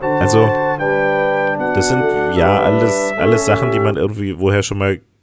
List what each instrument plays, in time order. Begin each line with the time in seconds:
0.00 tuba D3, trombone F#4, horn C5, trumpet A5
0.78 tuba G3, trombone D4, horn B4, trumpet G5
1.57 tuba B3, horn F#4, trumpet F#5
1.99 tuba A3
2.35 tuba G3, horn B4, trumpet E5
3.16 tuba A3, trombone C#4, horn A4
3.58 horn G4